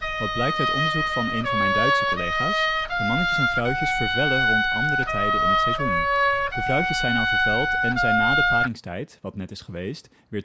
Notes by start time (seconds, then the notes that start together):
0.01 D#5
1.44 C#5
2.16 D#5
2.89 F5
3.64 F#5
5.06 D#5
5.78 C#5
6.51 F#5
7.95 F5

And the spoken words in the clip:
Wat blijkt uit onderzoek van een van mijn Duitse collega's? De mannetjes en vrouwtjes vervellen rond andere tijden in het seizoen. De vrouwtjes zijn al vervuild en zijn na de paringstijd, wat net is geweest, weer